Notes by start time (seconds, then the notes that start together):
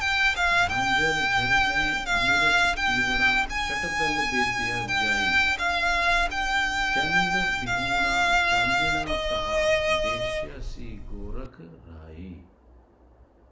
0.00 G5
0.36 F5
0.69 G5
2.05 F5
2.76 G5
3.49 G#5
4.87 G5
5.58 F5
6.30 G5
7.66 F5
9.06 D#5